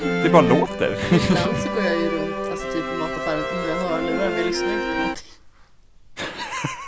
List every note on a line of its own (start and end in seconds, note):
0.00 0.65 F3
0.00 0.65 C4
0.00 0.65 A4
0.00 0.31 F5
0.31 0.63 D#5
0.65 2.57 G3
0.65 3.87 G4
0.65 2.59 B4
0.65 2.58 D5
2.57 3.22 C4
2.57 4.52 C5
2.57 3.87 E5
3.22 3.86 A#3
3.87 4.52 A3
3.87 4.19 C4
3.87 4.52 F5
4.22 4.86 F4
4.52 5.15 C4
4.52 5.15 A#4
4.52 5.15 G5
4.86 5.15 E4